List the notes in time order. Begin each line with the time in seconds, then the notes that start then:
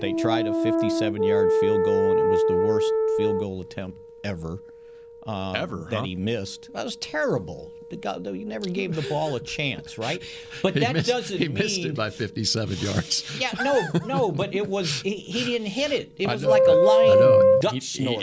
0.00 E4
1.16 A4
3.48 A#4
16.44 C5